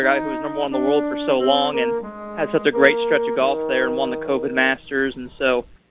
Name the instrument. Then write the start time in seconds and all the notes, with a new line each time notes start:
bassoon
0.00 D#4
0.70 D4
1.38 C4
1.72 A#3
2.01 G#3
2.72 A#3
3.39 D#3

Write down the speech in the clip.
a guy who was number one in the world for so long and had such a great stretch of golf there and won the COVID Masters, and so